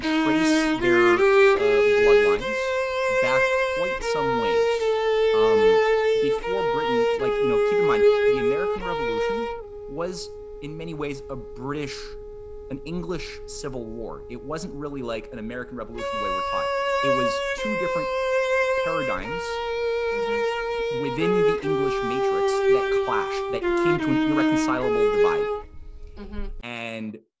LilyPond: \new Staff \with { instrumentName = "violin" } { \time 4/4 \tempo 4 = 75 dis'4 f'8 g'8 gis'4 c''4~ | c''4 ais'4 a'2 | ais'4 gis'2 ais'4 | gis'1~ |
gis'1 | cis''2 c''2 | ais'2~ ais'8 gis'8 g'4~ | g'4. f'8 dis'4 gis'4 | }